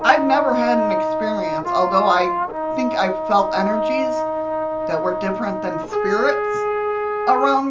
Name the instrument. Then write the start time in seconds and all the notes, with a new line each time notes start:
trombone
0.00 D#4
1.64 F4
2.49 D#4
5.92 G#4